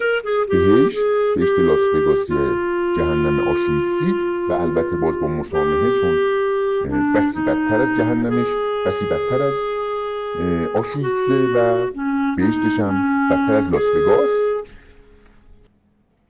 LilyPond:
\new Staff \with { instrumentName = "clarinet" } { \time 4/4 \tempo 4 = 131 ais'8 gis'8 g'4 gis'4 g'4~ | g'4 f'2.~ | f'1 | g'2. d'4 |
dis'2 gis'2~ | gis'1 | fis'2 cis'4 dis'4 | cis'2 gis'2 | }